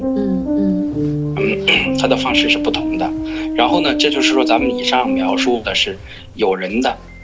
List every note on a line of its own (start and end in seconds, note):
0.00 0.45 C4
0.45 0.91 D4
0.92 1.36 D3
1.36 1.81 G3
1.84 2.28 C4
2.28 2.74 D4
2.74 3.66 D#4
3.67 4.12 D4
4.12 4.58 D#4
4.59 5.04 B3
5.04 5.50 C4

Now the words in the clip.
嗯嗯嗯，它的方式是不同的。然后呢，这就是说咱们以上描述的是有人的